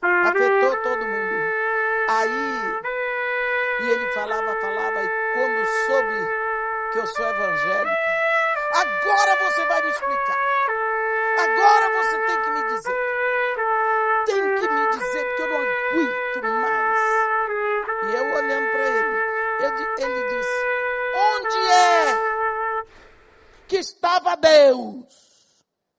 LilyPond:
\new Staff \with { instrumentName = "trumpet" } { \time 4/4 \tempo 4 = 84 f'8 g'8 a'2. | b'2 a'2~ | a'2 d''4 e''4 | d''2 cis''4 a'4~ |
a'2 b'4 a'4 | g'8 a'8 b'2 a'4~ | a'8 gis'8 a'2. | b'2 a'2 | }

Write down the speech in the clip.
Afetou todo mundo. Aí, e ele falava, falava, e quando soube que eu sou evangélica, agora você vai me explicar. Agora você tem que me dizer. Tem que me dizer, porque eu não aguento mais. E eu olhando para ele, eu, ele disse: Onde é que estava Deus?